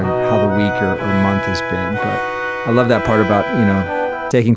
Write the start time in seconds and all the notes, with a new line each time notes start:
0.00 B2 D#4 F#4 D#5
0.48 B4 F#5
0.96 E4 G#5
1.92 D#4 F#4 F#5
2.89 E4 G5
3.86 B3 D4
4.11 E4